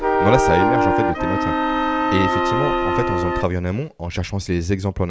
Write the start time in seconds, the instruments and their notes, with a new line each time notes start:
0.00 bassoon D#4, clarinet G4, oboe A#4, flute G5
0.56 bassoon D4, clarinet F4
1.13 bassoon C4, clarinet D#4, oboe D#5, flute A5
2.28 clarinet F4